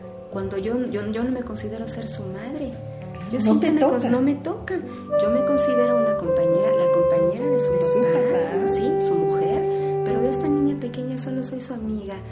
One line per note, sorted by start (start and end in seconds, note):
0.00 5.09 C5
5.09 6.23 D5
6.24 7.37 C5
7.38 8.50 B4
8.50 10.77 G4